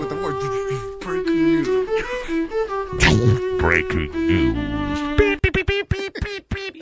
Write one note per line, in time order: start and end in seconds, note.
0.00 1.03 G4
1.05 1.24 F#4
1.24 1.64 E4
1.64 1.84 F#4
1.87 2.04 A4
2.04 2.24 B4
2.28 2.48 E4
2.50 2.68 A4
2.68 2.87 G4
2.87 4.11 F#4
4.13 4.54 E4
4.54 5.37 D4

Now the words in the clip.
with the word. Breaking news. Breaking news. Beep, beep, beep, beep, beep, beep, beep.